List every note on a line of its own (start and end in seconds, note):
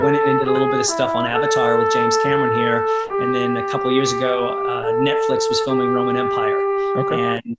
0.00 0.43 A4
0.45 0.88 G#4
0.88 1.31 E4
1.33 3.07 A4
3.09 4.82 G4
4.82 5.68 A4
5.68 7.37 G4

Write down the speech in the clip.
went in and did a little bit of stuff on Avatar with James Cameron here. And then a couple of years ago, uh, Netflix was filming Roman Empire. Okay, And